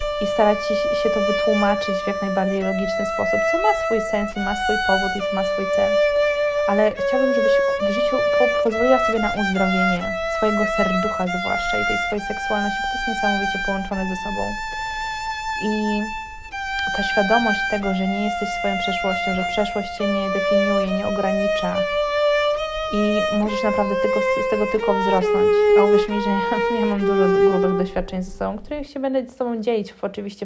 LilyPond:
\new Staff \with { instrumentName = "violin" } { \time 4/4 \tempo 4 = 69 d''2. e''4~ | e''4 fis''4 d''2 | cis''4 d''4 e''8 f''16 g''16 f''8 e''8~ | e''4 f''4 g''2 |
a''2. g''4~ | g''8 f''2~ f''8 d''4 | dis''4 d''4 dis''4 c''4~ | c''8 ais'8 gis'4 ais'4 g'4 | }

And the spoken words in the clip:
i starać się to wytłumaczyć w jak najbardziej logiczny sposób, co ma swój sens i ma swój powód i ma swój cel. Ale chciałabym, żebyś w życiu po pozwoliła sobie na uzdrowienie swojego serducha, zwłaszcza i tej swojej seksualności, bo to jest niesamowicie połączone ze sobą. I ta świadomość tego, że nie jesteś swoją przeszłością, że przeszłość cię nie definiuje, nie ogranicza, i możesz naprawdę tego, z tego tylko wzrosnąć. A uwierz mi, że ja, ja, mam dużo grubych doświadczeń ze sobą, których się będę z Tobą dzielić w, oczywiście